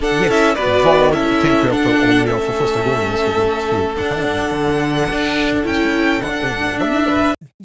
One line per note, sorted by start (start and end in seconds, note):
0.00 0.27 D4
0.00 0.28 D4
0.00 0.55 A4
0.00 0.30 F#5
0.28 0.56 C#4
0.28 0.56 E4
0.28 0.54 E5
0.54 1.11 B3
0.54 1.12 F#4
0.54 1.11 B4
0.54 1.11 D5
1.11 1.68 C#4
1.11 1.69 E4
1.11 7.08 A4
1.11 1.69 E5
1.70 2.27 D4
1.70 2.25 D4
1.70 2.25 F#5
2.25 3.97 A3
2.25 3.95 C#4
2.25 3.95 E5
3.96 5.63 D4
3.96 4.51 D4
3.96 5.66 F#5
4.51 5.08 D3
5.10 5.64 D4
5.63 6.21 C#4
5.63 6.20 E4
5.63 6.22 G5
6.22 7.35 D4
6.22 6.78 F#5
6.79 7.35 E5
7.08 7.35 B4